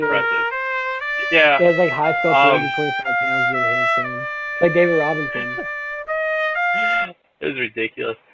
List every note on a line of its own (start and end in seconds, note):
0.01 0.51 A#4
0.51 1.00 C5
1.00 1.50 D5
1.50 2.01 E5
2.03 2.53 F5
2.53 3.03 G5
3.04 3.53 F5
3.53 4.03 E5
4.03 6.05 D5
6.07 6.55 D#5
6.55 7.05 F5